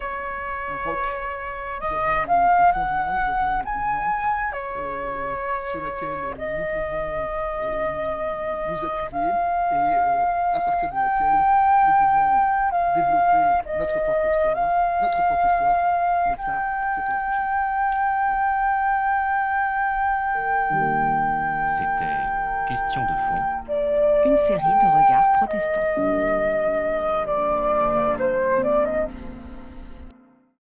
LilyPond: \new Staff \with { instrumentName = "flute" } { \time 4/4 \tempo 4 = 66 cis''2 dis''8 f''8 fis''4 | gis''4 cis''2 dis''4~ | dis''2 f''2 | g''2 f''4 dis''4 |
f''2 g''2~ | g''1~ | g''2 d''4 g''4 | dis''2 d''4 c''8 d''16 dis''16 | }